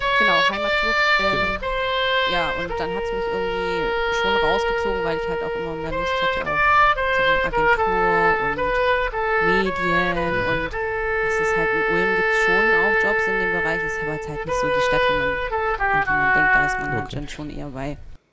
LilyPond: \new Staff \with { instrumentName = "oboe" } { \time 4/4 \tempo 4 = 112 cis''4 d''2 c''4~ | c''4 ais'2.~ | ais'2. c''4 | d''4 c''4 ais'8 a'4. |
b'4 a'4 cis''4 b'4 | a'1~ | a'2. b'4~ | b'4 a'8 g'8 fis'2 | }